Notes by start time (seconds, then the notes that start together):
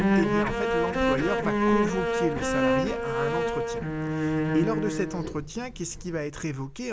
0.00 G3
0.23 G#3
0.47 A#3
0.94 C4
1.20 A#3
1.43 G#3
1.88 A#3
2.40 C4
2.86 A#3
3.81 D#3